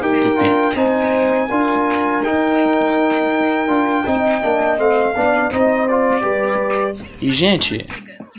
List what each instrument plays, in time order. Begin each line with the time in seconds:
0.00 tuba D#4, trombone G4, horn A#4, trumpet G5
0.35 tuba D4, trombone F4
0.75 tuba C4, trombone D#4, horn C5, trumpet G#5
1.48 tuba D4, trombone F4, horn A#4
2.22 tuba D#4, trombone D#4, trumpet G5
3.67 tuba D4, trombone F4
4.06 tuba C4, trombone D#4, horn D#5
4.42 tuba A#3, trombone D4
4.77 tuba A3, trombone C4, trumpet F5
5.15 tuba B3, trombone D4, horn D5
5.50 tuba C4, trombone D#4, horn C5, trumpet D#5
5.87 trombone F4, trumpet D5
6.21 tuba G3, trombone G4, horn B4